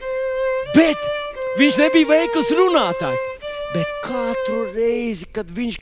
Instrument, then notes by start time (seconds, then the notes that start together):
violin
0.00 C5
0.65 D5
1.35 C5
2.01 A#4
2.68 C5
3.41 D5
4.07 C5